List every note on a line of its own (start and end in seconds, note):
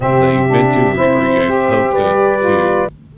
0.00 0.96 C3
0.00 0.47 C4
0.00 0.98 G4
0.00 1.94 E5
0.47 0.94 D4
0.94 1.91 C4
0.94 1.42 E4
0.94 1.92 C5
1.47 2.39 G4
1.91 2.87 G3
1.91 2.89 B4
1.91 2.89 D5
2.39 2.87 F4